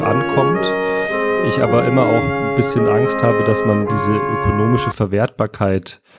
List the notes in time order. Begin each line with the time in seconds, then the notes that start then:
0.00 A#3 C#4 F4 C#5
0.30 G#3
0.54 F#3 A#4 D#5
1.08 G#3 C4 G#4
1.36 F#3
1.62 F3 C#4 F5
1.94 D#3
2.19 C#3
2.76 G#3 D#5
3.01 C4
3.85 C#3 F4 C#5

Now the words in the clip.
ankommt. Ich aber immer auch ein bisschen Angst habe, dass man diese ökonomische Verwertbarkeit